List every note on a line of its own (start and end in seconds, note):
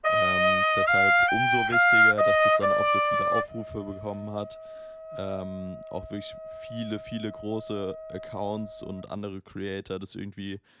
0.03 0.86 D#5
0.86 1.28 F5
1.28 1.71 G5
1.71 2.14 F5
2.17 2.60 D#5
2.61 3.47 D5
3.47 9.05 D#5